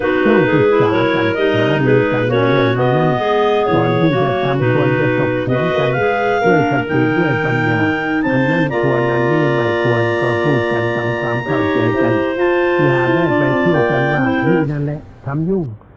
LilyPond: <<
  \new Staff \with { instrumentName = "clarinet" } { \time 4/4 \tempo 4 = 131 b'2 cis''4 dis''4 | b'4 cis''4 dis''2 | cis''2 b'2 | dis''4 f''2 g''4~ |
g''2 a''4 ais''4~ | ais''1~ | ais''2. a''4~ | a''2 g''2 | }
  \new Staff \with { instrumentName = "clarinet" } { \time 4/4 fis'4 gis'4 ais'2 | gis'4 fis'2 gis'4~ | gis'4 fis'2. | b'2 ais'2~ |
ais'2 c''4 d''4~ | d''1~ | d''4 cis''4 c''2~ | c''4 d''2 c''8 ais'8 | }
  \new Staff \with { instrumentName = "clarinet" } { \time 4/4 dis'4. e'4. dis'4~ | dis'4 cis'4 b2~ | b4 ais4 dis'2 | fis'4 gis'4 d'4 dis'4~ |
dis'2. f'4~ | f'1~ | f'4 g'2 f'4~ | f'2. e'4 | }
  \new Staff \with { instrumentName = "tuba" } { \time 4/4 b8 ais8 gis4 fis4 g4 | gis4 ais4 b4 gis4 | e4 fis4 b,2 | b8 ais8 gis4 ais4 dis4~ |
dis4 dis'4 c'4 ais4~ | ais1~ | ais4 dis'4 e'4 f'4~ | f'8 e'8 d'8 c'8 ais4 c'4 | }
>>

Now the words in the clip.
ต้องปรึกษากัน หารือกันในเรื่องนั้นนั้นก่อนที่จะทำควรจะตกเถียงกันด้วยสติด้วยปัญญาอันนั้นควรอันนี้ไม่ควรก็พูดกันทำความเข้าใจกันอย่าได้ไปทั่วกันว่าพี่นั่นแหละทำยุ่ง